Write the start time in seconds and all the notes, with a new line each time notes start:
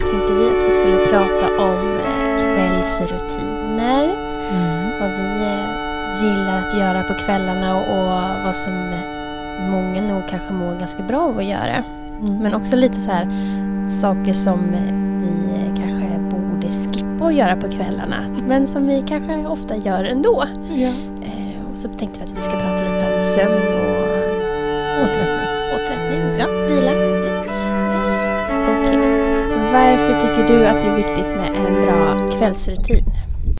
0.00 D4 F#4 A4 D5
2.03 A3 C#4 E5
3.03 D3 D4 F#5
12.20 G5
12.44 G3 A#4
22.35 F#3 A4 D5
24.39 D3 F#5
25.94 E3
26.43 F#3 D5
27.44 G3 B4 E5
28.44 A3 C#4 A4
29.48 D3 D4 F#5
31.51 G3 G4 B4